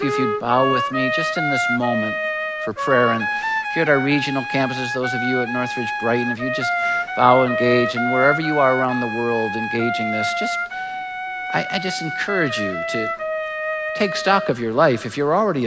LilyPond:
\new Staff \with { instrumentName = "trumpet" } { \time 4/4 \tempo 4 = 132 gis'4 cis''4 dis''4 f''4 | dis''2 cis''4 gis''8 a''8 | gis''8 fis''8 gis''2 fis''4 | gis''2 dis''8 f''4 fis''8 |
f''8 dis''4 f''4 fis''4 gis''8~ | gis''4. f''2 fis''8~ | fis''2. e''8 dis''8 | e''4 dis''2. | }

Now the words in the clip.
you if you'd bow with me just in this moment for prayer. And if you're at our regional campuses, those of you at Northridge Brighton, if you just bow, engage, and wherever you are around the world engaging this, just I, I just encourage you to take stock of your life. If you're already